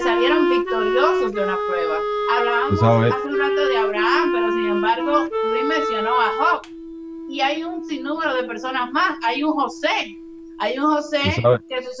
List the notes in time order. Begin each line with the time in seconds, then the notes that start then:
0.00 F4
0.64 F#4
1.32 G#4
3.30 G4
3.94 F4
4.95 E4
5.30 A4
6.57 E4